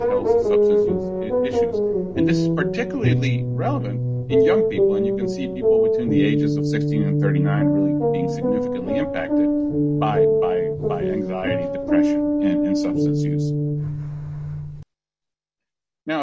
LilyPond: \new Staff \with { instrumentName = "tuba" } { \time 4/4 \tempo 4 = 139 b8 ais8 gis4 fis4 b8 ais8 | gis8 fis8 e4 fis4 b,4~ | b,2 a4 g4 | fis4 a4 d2~ |
d4. d'4 ais4 b8~ | b8 cis'4 d'4 d4 a8~ | a4 gis8 fis4 cis'4 d'8~ | d'2 d2 | }